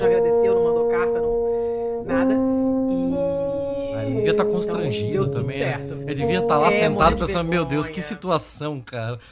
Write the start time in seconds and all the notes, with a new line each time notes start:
0.00 A#3
2.08 C4
3.10 C#4
4.13 G#3
5.16 C#3
6.19 A#3